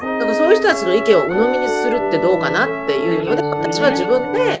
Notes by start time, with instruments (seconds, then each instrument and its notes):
0.00 tuba C4, trombone D#4, horn G#4, trumpet D#5
0.63 trombone C#4, tuba C#4, trumpet E5
1.29 tuba B3, trombone D4, horn F#4, trumpet F#5
1.64 tuba A3
1.93 tuba G3, horn B4, trumpet E5
2.30 tuba E3
2.60 tuba A3, trombone C#4, horn A4
3.23 tuba D3, trombone D4, trumpet F#5
3.57 tuba E3
3.95 tuba F#3
4.22 tuba D3, horn B4